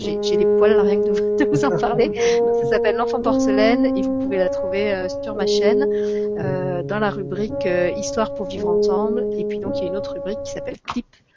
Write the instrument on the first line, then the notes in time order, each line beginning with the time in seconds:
tuba
0.02 G#3
2.15 A#3
3.23 C4
4.29 C#4
5.34 G#3
6.42 C#3
7.48 C#4
8.56 G#3
9.65 C#4